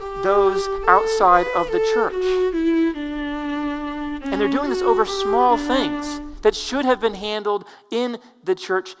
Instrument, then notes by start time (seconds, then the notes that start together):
viola
0.00 G4
0.83 A4
1.27 B4
1.68 A4
2.10 F#4
2.53 E4
2.94 D4
4.21 C#4
4.63 F#4
5.07 G4
5.49 D4